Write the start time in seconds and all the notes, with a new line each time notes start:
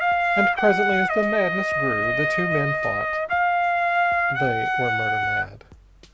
0.00 F5
0.56 F#5
1.09 D#5
3.29 F5
4.34 F#5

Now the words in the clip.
And presently, as the madness grew, the two men fought. They were murder mad.